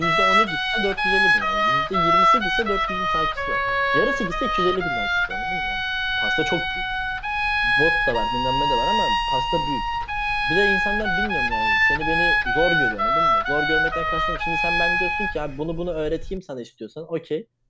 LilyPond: \new Staff \with { instrumentName = "oboe" } { \time 4/4 \tempo 4 = 125 e''4 fis''4 gis''4 dis''4 | e''4 fis''8 e''8 dis''4 cis''4~ | cis''4 dis''4 f''4 fis''4~ | fis''2. gis''4~ |
gis''4 ais''2.~ | ais''4 gis''2 fis''8 gis''8 | a''4 gis''4 fis''4 e''4 | fis''4 dis''4 gis''2 | }